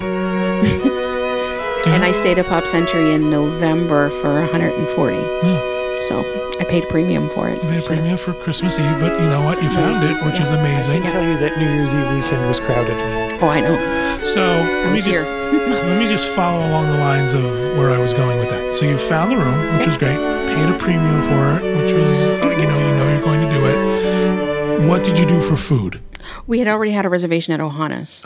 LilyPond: <<
  \new Staff \with { instrumentName = "violin" } { \time 4/4 \tempo 4 = 75 cis''4 dis''4 e''4 fis''8 e''8 | dis''1~ | dis''2~ dis''8. e''4 fis''16~ | fis''4.~ fis''16 gis''2 a''16~ |
a''8. gis''4 fis''4 f''4~ f''16~ | f''8. fis''4 dis''2~ dis''16 | e''4 fis''4 e''4 d''4~ | d''4 cis''4 d''4 b'4 | }
  \new Staff \with { instrumentName = "violin" } { \time 4/4 ais'4 b'2 cis''4 | b'1~ | b'2~ b'8. ais'8 gis'8 fis'16~ | fis'8. b'2 cis''4~ cis''16~ |
cis''8. b'4 a'8 b'8 cis''4~ cis''16~ | cis''4.~ cis''16 b'2~ b'16~ | b'4 fis'4 e'4 a'4 | b'4 a'2~ a'8 g'8 | }
  \new Staff \with { instrumentName = "viola" } { \time 4/4 fis'2 gis'4 fis'4~ | fis'1~ | fis'2~ fis'8. e'4 dis'16~ | dis'4.~ dis'16 e'2~ e'16~ |
e'8. d'8 e'8 fis'4 gis'4~ gis'16~ | gis'8. fis'2.~ fis'16 | b8 e'8 d'8 cis'8 b4 fis'4 | e'2 d'2 | }
  \new Staff \with { instrumentName = "cello" } { \time 4/4 fis4 b4 ais8 gis8 ais4 | b1~ | b2~ b8. cis'4 dis'16~ | dis'8. b4 e'8 dis'8 cis'8 b8 a16~ |
a8. b8 cis'8 d'4 cis'4~ cis'16~ | cis'8. ais4 b4.~ b16 a8 | gis4 a4 gis4 fis4 | gis4 a8 g8 fis8 d8 g4 | }
>>